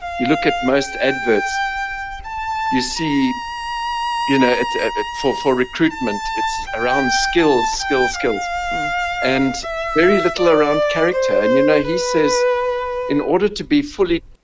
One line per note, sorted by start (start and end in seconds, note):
0.00 0.72 F5
0.72 2.21 G5
2.24 2.94 A5
2.94 5.90 A#5
5.90 6.64 A5
6.66 7.37 G5
7.37 7.74 A5
7.79 8.13 G5
8.13 9.61 F5
9.62 10.36 E5
10.36 11.10 D5
11.12 11.83 C5
11.83 13.31 B4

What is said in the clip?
you look at most adverts, you see, you know, it's, uh, for for recruitment, it's around skills, skills, skills, mm. and very little around character. And you know, he says, in order to be fully